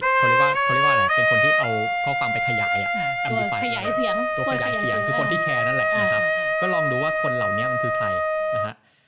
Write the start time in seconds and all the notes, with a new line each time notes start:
0.01 C5
0.54 C#5
1.08 D#5
1.63 F5
3.83 D#5